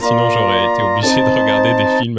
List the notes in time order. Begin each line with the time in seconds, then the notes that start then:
0.00 A#3 F4 D5 A#5
1.02 C4 D#4 C5 A5